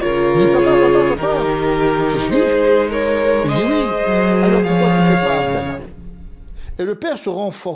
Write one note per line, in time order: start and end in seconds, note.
0.00 1.18 C#3
0.00 1.15 F4
0.00 0.59 A#4
0.00 1.16 C#5
0.59 1.17 G#4
1.15 2.29 D#3
1.15 3.46 D#4
1.15 2.32 G4
1.15 2.30 A#4
2.29 4.02 G#3
2.29 2.89 G#4
2.29 2.87 C5
2.89 3.47 A#4
2.89 3.48 C#5
3.47 5.78 G#4
3.47 4.65 C5
3.47 4.62 D#5
4.06 4.64 F#3
4.62 5.21 F3
4.62 5.81 C#5
4.62 5.77 F5
5.21 5.79 C#3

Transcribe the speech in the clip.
dit Papa, papa, papa, tu es juif? Il dit Oui. Alors pourquoi tu fais pas Avdallah Et le père se rend